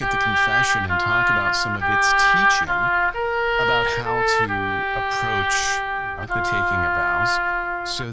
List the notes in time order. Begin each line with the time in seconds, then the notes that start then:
0.00 G4
0.88 F4
1.80 G4
2.66 F4
3.13 A#4
4.05 A4
4.48 G4
6.28 F4